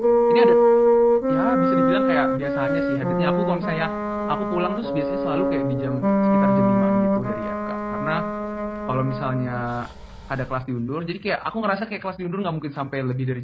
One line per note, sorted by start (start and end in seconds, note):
0.00 1.20 A#3
1.20 2.39 C4
2.39 2.99 C#4
3.01 3.60 F3
3.60 4.80 G#3
4.81 6.01 C#3
6.01 7.21 G3
7.22 9.62 G#3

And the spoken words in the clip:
ini ada ya bisa dibilang kayak biasanya sih habitnya. Aku kalau misalnya aku pulang tuh biasanya selalu kayak di jam sekitar jam 5 gitu dari FK karena kalau misalnya ada kelas diundur jadi kayak aku ngerasa kayak kelas diundur nggak mungkin sampai lebih dari